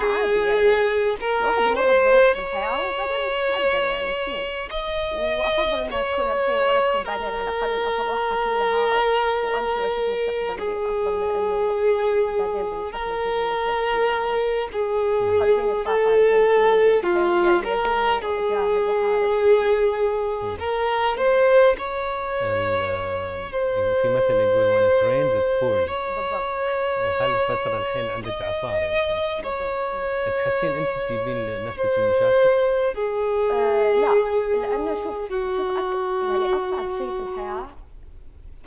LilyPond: \new Staff \with { instrumentName = "violin" } { \time 4/4 \tempo 4 = 51 gis'4 ais'8 c''8 cis''2 | dis''4 cis''4 ais'2~ | ais'4 gis'2 ais'4~ | ais'8 gis'4 a'4 f'8 ais'8 gis'8~ |
gis'4. ais'8 c''8 cis''4. | c''2 cis''2 | dis''4 cis''2 c''4 | gis'2 fis'2 | }